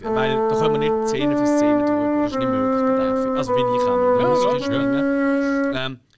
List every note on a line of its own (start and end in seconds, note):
0.03 1.17 A3
1.17 2.30 D4
2.30 3.46 C4
3.46 4.59 B3
4.59 5.74 C#4